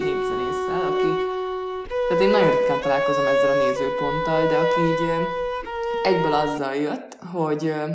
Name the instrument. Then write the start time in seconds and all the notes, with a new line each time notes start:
violin
0.00 F#4
1.90 B4
2.81 C#5
3.75 B4
5.65 A#4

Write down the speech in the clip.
népzenésszel, aki, tehát én nagyon ritkán találkozom ezzel a nézőponttal, de aki így egyből azzal jött, hogy